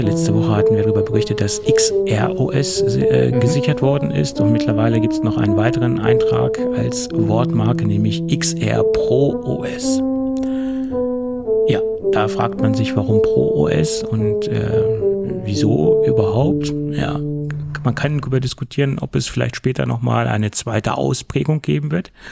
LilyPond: \new Staff \with { instrumentName = "tuba" } { \time 4/4 \tempo 4 = 110 e4 a4 gis4 a8 g8 | fis4 g8 a8 b4 cis'4 | d'4 dis'4 e'4 a4 | b4 e2. |
a4 b4 c'2 | b4 a4 g4 c'4 | a2 gis4 a8 g8 | fis8 d8 a4 d2 | }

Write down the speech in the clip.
Letzte Woche hatten wir darüber berichtet, dass XROS äh, Mhm. gesichert worden ist. Und mittlerweile gibt es noch einen weiteren Eintrag als Wortmarke, nämlich XR Pro OS. Ja, da fragt man sich, warum Pro OS und äh, wieso überhaupt. Ja, man kann darüber diskutieren, ob es vielleicht später nochmal eine zweite Ausprägung geben wird